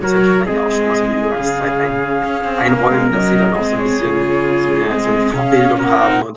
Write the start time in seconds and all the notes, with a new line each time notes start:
0.00 F#3 F#4 A#4 C#5
0.44 G#3 C4 G#4 D#5
1.33 C#3 C#4 F5
2.24 C#4
2.44 C4
2.67 A#3 A#4
2.89 G#3
3.10 F#3 D#5
3.54 G#3 C4 G#4
3.78 C#5
4.00 C#3 F4
4.87 G#3 C4 D#5
5.34 C#4 F5
5.77 A#3 A#4 F#5
5.99 C4 D#4